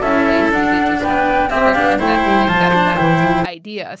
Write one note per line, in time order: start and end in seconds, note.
0.00 0.51 C#4
0.00 0.52 E4
0.00 0.98 A4
0.00 0.51 E5
0.51 1.00 D4
0.51 1.50 D4
0.51 1.01 F#5
1.01 1.50 B3
1.01 1.49 B4
1.01 1.50 G5
1.49 1.74 C4
1.49 1.98 G4
1.49 1.73 E5
1.73 2.00 B3
1.73 1.99 D4
1.73 1.97 F5
1.98 2.23 A3
1.98 2.47 E4
1.98 3.45 C5
1.98 2.48 G5
2.23 2.47 G3
2.47 2.97 F3
2.47 2.72 F4
2.47 2.96 A5
2.73 2.96 D4
2.96 3.21 E3
2.96 3.45 E4
2.96 3.45 G5
3.21 3.45 F3